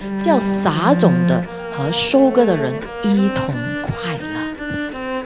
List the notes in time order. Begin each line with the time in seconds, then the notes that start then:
0.00 G3
0.74 F3
1.44 A#3
2.11 A3
2.84 A#3
3.16 C4
3.53 D4
3.88 A#3
4.19 D#4
4.58 D4
4.92 C4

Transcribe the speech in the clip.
叫撒种的和收割的人一同快乐。”